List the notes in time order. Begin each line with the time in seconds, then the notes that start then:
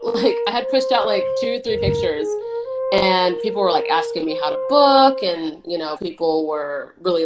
0.00 A#4
0.56 C5
1.64 A#4
2.15 G#4
2.41 A#4
2.64 C5
3.21 A#4
4.26 C5